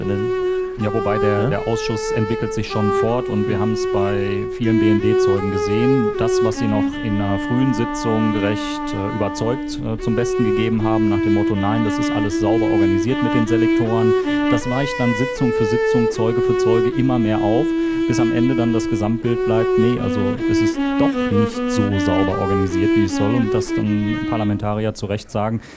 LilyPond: \new Staff \with { instrumentName = "viola" } { \time 4/4 \tempo 4 = 78 fis'4 g'4 a'4. g'8 | fis'2 e'8 fis'8 gis'4 | fis'8 cis'8 d'2.~ | d'4 fis'4 e'4 d'4 |
e'4 d'8 e'8 fis'8 d'8 b'4 | a'4 fis'4 e'2~ | e'4 fis'4 b8 e'8 cis'8 b16 ais16 | b8 d'8 g'8 e'8 cis'8 fis'16 e'16 dis'4 | }